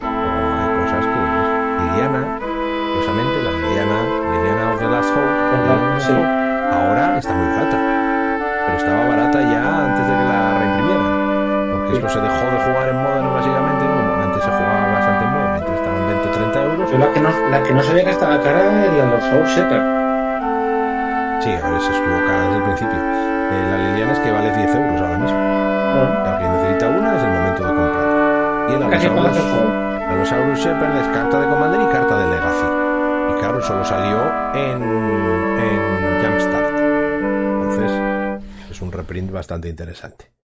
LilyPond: <<
  \new Staff \with { instrumentName = "flute" } { \time 4/4 \tempo 4 = 50 a'2 b'4 c''4 | d''4 e''8 f''8 g''4 fis''4 | g''4 d''4 e''4 d''4~ | d''4 e''4 c''4 d''4 |
e''4 fis''4 g''2 | fis''4 e''2 d''4 | e''2 fis''4 d''4~ | d''4 cis''4 d''4 b'4 | }
  \new Staff \with { instrumentName = "oboe" } { \time 4/4 e'2 b'4. a'8 | g'2 a'2 | b'2 g'4 a'4 | g'4 b'4 a'4 g'4~ |
g'4 a'4 g'4 a'4~ | a'4 b'4 a'8 g'8 fis'4 | b'4 a'8 g'8 fis'2 | e'4 a'2~ a'8 g'8 | }
  \new Staff \with { instrumentName = "clarinet" } { \time 4/4 c'2 e'2 | d'4 c'8 d'8 e'4 d'4~ | d'2 c'2 | b4 e'2 d'4 |
c'2 d'4 e'4~ | e'8 d'4 cis'16 b16 cis'4 d'4~ | d'4 cis'2 d'4 | b4 e'4 d'2 | }
  \new Staff \with { instrumentName = "bassoon" } { \time 4/4 a,4 a4 gis4 a4 | b4 c'4 cis'4 d'4 | g2 c'4 fis4 | g4 gis4 a4 b4 |
c'4 a4 b4 cis'4 | d'4 g4 a4 d4 | g4 a4 ais4 b4 | gis4 a8 g8 fis8 d8 g4 | }
>>